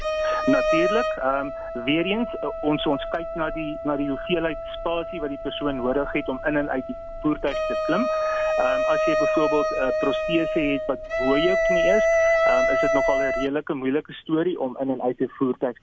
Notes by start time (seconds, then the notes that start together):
0.00 D#5
1.16 E5
7.50 D#5
11.08 E5